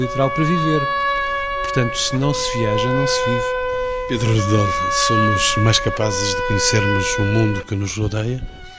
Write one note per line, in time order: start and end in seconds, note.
0.00 2.18 C#5
2.21 4.36 B4
4.36 6.00 C#5
6.00 7.63 B4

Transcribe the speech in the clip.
literal para viver. Portanto, se não se viaja, não se vive. Pedro Redol, somos mais capazes de conhecermos o mundo que nos rodeia?